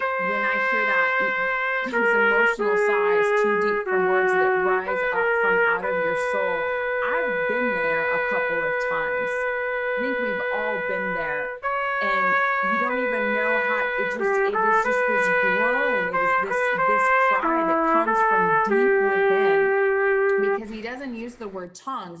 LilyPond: \new Staff \with { instrumentName = "trumpet" } { \time 4/4 \tempo 4 = 93 c''2. ais'4 | gis'2 fis'4. b'8 | ais'4 b'2.~ | b'1~ |
b'2 cis''2 | b'2 g'8 a'8 b'4~ | b'4 c''8 b'8 c''4 e'4 | a'4 g'2. | }